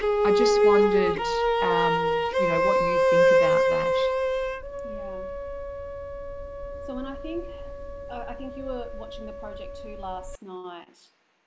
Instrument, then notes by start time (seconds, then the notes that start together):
violin
0.00 G#4
1.17 A#4
2.32 C5
4.62 C#5